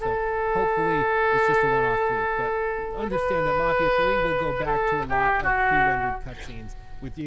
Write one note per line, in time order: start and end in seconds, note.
0.00 3.11 A4
3.11 4.65 B4
4.65 5.04 A4
5.09 5.43 G4
5.43 6.21 F#4